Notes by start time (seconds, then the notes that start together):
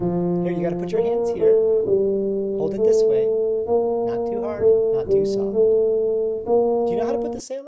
0.00 F3
0.92 A#3
1.39 A3
1.86 G3
2.77 A3
3.66 A#3
4.59 A3
5.07 G3
5.53 A3
6.46 A#3